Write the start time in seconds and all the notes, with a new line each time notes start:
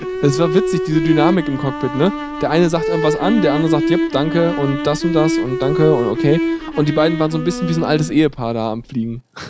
0.00 F#4
0.91 E4
1.37 D4
2.76 A4
3.20 D4
3.64 E4
4.10 D4
5.00 E4
5.46 F#4
6.14 E4
6.60 D#4
6.72 C#4
6.83 D#4
7.30 B3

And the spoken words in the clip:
das war witzig, diese Dynamik im Cockpit, ne? Der eine sagt irgendwas an, der andere sagt, yep, danke und das und das und danke und okay. Und die beiden waren so ein bisschen wie so ein altes Ehepaar da am Fliegen.